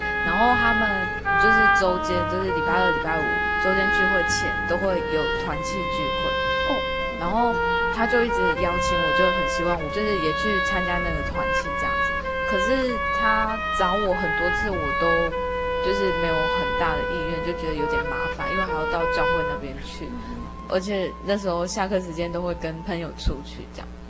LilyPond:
\new Staff \with { instrumentName = "oboe" } { \time 4/4 \tempo 4 = 98 gis'2 g'4 dis'4 | ais'4 gis'2. | ais'4 c''2. | ais'4 gis'8 ais'8 c''2 |
cis''2~ cis''8 c''8 cis''4 | c''4 cis''4 dis''4 gis'4 | cis''4 b'2.~ | b'4 ais'8 b'8 cis''8 ais'8 b'4 | }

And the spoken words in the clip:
然后他们就是周间，就是礼拜二、礼拜五周间聚会前都会有团契聚会哦。然后他就一直邀请我，就很希望我就是也去参加那个团契这样子。可是他找我很多次，我都。就是没有很大的意愿，就觉得有点麻烦，因为还要到教会那边去，而且那时候下课时间都会跟朋友出去这样，